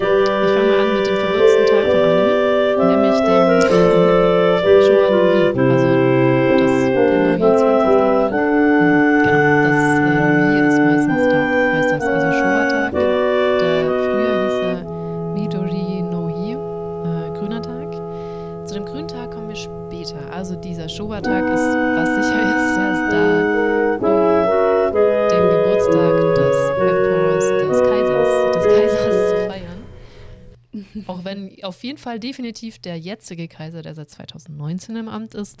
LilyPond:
<<
  \new Staff \with { instrumentName = "clarinet" } { \time 4/4 \tempo 4 = 65 d''2. e''4 | d''2 c''2 | e''4 fis''2. | g''4 fis''4 d''4 dis''4 |
e''1~ | e''2. fis''4~ | fis''2 e''4 dis''4 | cis''2 dis''2 | }
  \new Staff \with { instrumentName = "horn" } { \time 4/4 b'4. c''8 d''4. c''8~ | c''4 b'4 g'2 | c''8 b'8 a'2. | b'4 cis''4 b'2~ |
b'1~ | b'1~ | b'4. ais'8 gis'8 ais'8 b'4~ | b'4 ais'4 b'2 | }
  \new Staff \with { instrumentName = "clarinet" } { \time 4/4 g'2.~ g'8 a'16 ais'16 | a'4 g'8 f'8 e'4. d'8 | c'4 d'2.~ | d'4 cis'4 fis'2 |
gis'1~ | gis'2. dis'4~ | dis'2 e'8 fis'8 gis'4~ | gis'4 fis'2 gis'4 | }
  \new Staff \with { instrumentName = "tuba" } { \time 4/4 g4. a8 b4 c'4 | f4 g4 c4 c'8 ais8 | a8 g8 d'4 d4 d'4 | b4 ais4 b2 |
e1~ | e2. b4~ | b4 gis4 cis'4 gis8 fis8 | e8 cis8 fis4 b8 ais8 gis8 fis8 | }
>>